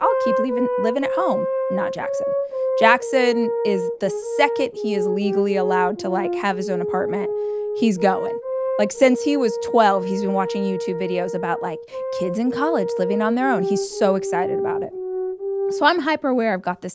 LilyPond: \new Staff \with { instrumentName = "horn" } { \time 4/4 \tempo 4 = 121 c''4 b'4 c''2 | cis''4 c''4 ais'2 | gis'8 ais'4 gis'4 g'8 gis'4 | f'4 gis'2. |
ais'4 c''4 ais'2~ | ais'1 | c''4 ais'2 g'4 | gis'8 g'4. fis'4 g'4 | }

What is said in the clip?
I'll keep leaving, living at home. Not Jackson. Jackson is the second he is legally allowed to like have his own apartment, he's going. Like since he was 12, he's been watching YouTube videos about like kids in college living on their own. He's so excited about it. So I'm hyper aware I've got this